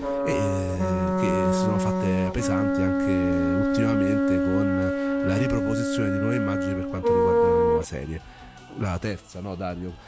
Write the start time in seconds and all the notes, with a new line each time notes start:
0.00 C#3
0.78 F#3
2.36 C#4
7.02 A#3